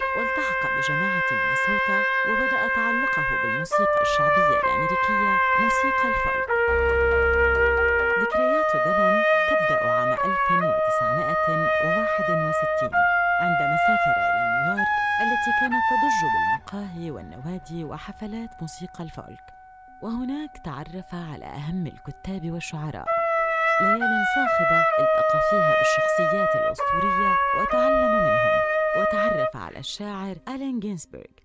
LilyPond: \new Staff \with { instrumentName = "trumpet" } { \time 4/4 \tempo 4 = 65 c''1 | d''4 c''2 ais'4~ | ais'4 dis''2 cis''8 dis''8~ | dis''2 f''2 |
gis''4 a''4 fis''2~ | fis''1~ | fis''4 e''4 fis''8 e''8 dis''4~ | dis''4 cis''4 dis''2 | }